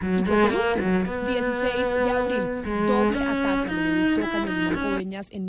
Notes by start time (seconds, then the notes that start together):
0.01 F#3
0.26 G#3
0.50 A#3
0.80 F#3
1.05 B3
2.65 G#3
3.14 C#4
3.67 D#4
4.21 E4
4.47 D#4
4.74 C#4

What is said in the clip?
Y pues el último, 16 de abril, doble ataque al oleoducto Caño Limón Coveñas en